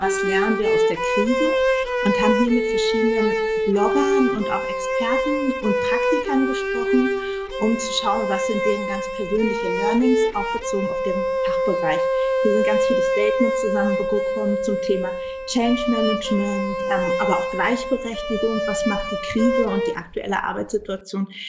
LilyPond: \new Staff \with { instrumentName = "violin" } { \time 4/4 \tempo 4 = 96 g'4 a'8 b'8 c''4 b'4 | a'2 g'4 c''4~ | c''4 b'4 g'2 | c''2. ais'4 |
a'8 ais'8 c''2.~ | c''1~ | c''4 d''4 c''2~ | c''4 d''2 c''8 ais'8 | }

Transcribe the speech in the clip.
was lernen wir aus der Krise und haben hier mit verschiedenen Bloggern und auch Experten und Praktikern gesprochen um zu schauen, was sind deren ganz persönliche Learnings, auch bezogen auf deren Fachbereich. Hier sind ganz viele Statements zusammengekommen zum Thema Change Management, ähm, aber auch Gleichberechtigung. Was macht die Krise und die aktuelle Arbeitssituation